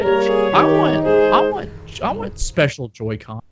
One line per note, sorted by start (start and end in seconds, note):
0.00 0.52 G3
0.00 0.52 A#3
0.00 0.25 A#4
0.00 1.02 C#5
0.27 0.53 G#4
0.52 1.03 D#3
0.52 1.54 D#4
0.52 1.03 G4
1.02 1.56 G#3
1.02 1.54 G#4
1.02 1.53 C5